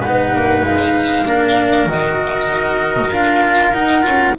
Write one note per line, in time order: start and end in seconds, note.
0.00 0.34 B3
0.00 1.26 D#4
0.00 1.24 B4
0.00 0.64 F#5
0.34 0.62 A#3
0.62 1.24 G#3
0.62 1.88 F5
1.26 1.86 A#3
1.26 1.87 D4
1.26 4.35 A#4
1.86 2.48 D#3
1.86 3.11 F#4
1.86 3.12 D#5
2.48 3.10 D#4
3.11 3.73 D4
3.11 3.73 F4
3.11 3.73 F5
3.73 4.02 D#4
3.73 4.05 D#4
3.73 4.34 F#5
4.02 4.35 C#4
4.02 4.33 F4